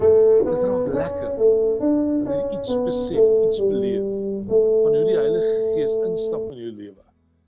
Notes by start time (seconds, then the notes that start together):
0.00 A3
0.45 B3
0.93 C#4
1.37 A3
1.80 D4
2.25 C#4
2.67 B3
3.13 A3
3.57 G3
4.49 A3